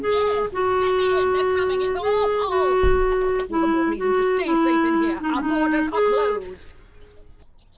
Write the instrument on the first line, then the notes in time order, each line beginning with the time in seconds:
clarinet
0.00 G#4
0.52 F#4
1.99 G#4
2.47 F#4
3.49 E4
3.97 F#4
4.43 E4
5.20 D#4
5.33 C#4
5.41 D#4
5.91 G#4